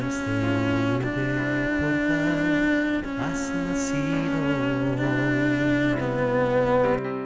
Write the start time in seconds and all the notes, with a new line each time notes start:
0.00 C#4
1.03 D4
3.04 C#4
4.97 D4
6.00 B3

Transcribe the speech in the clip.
este humilde portal has nacido hoy